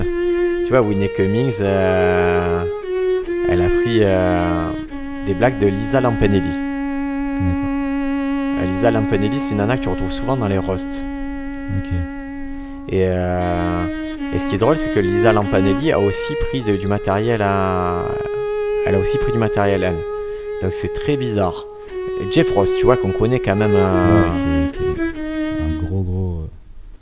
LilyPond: \new Staff \with { instrumentName = "viola" } { \time 4/4 \tempo 4 = 74 f'4 ais'4 gis'4. fis'8 | f'4 dis'4 cis'2~ | cis'1~ | cis'1~ |
cis'8 dis'4 cis'8 dis'8 f'8 cis'8 ais'8~ | ais'8 gis'2.~ gis'8~ | gis'2. fis'4~ | fis'4 gis'8 e'8 cis'8 fis'16 e'16 dis'4 | }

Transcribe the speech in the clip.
tu vois, Whitney Cummings, euh, elle a pris euh, des blagues de Lisa Lampanelli. Je connais pas. Lisa Lampanelli, c'est une nana que tu retrouves souvent dans les roasts. Ok. Et, euh, et ce qui est drôle, c'est que Lisa Lampanelli a aussi pris de- du matériel à. Elle a aussi pris du matériel, elle. Donc c'est très bizarre. Jeff Ross, tu vois, qu'on connaît quand même. euh, Ouais, qui est, qui est un gros gros. euh,